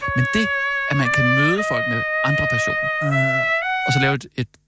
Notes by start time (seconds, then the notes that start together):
0.01 C#5
1.04 D5
1.57 D#5
3.10 E5
3.62 F#5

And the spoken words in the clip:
Men det, at man kan møde folk med andre passioner, Uh, og så lave et, et,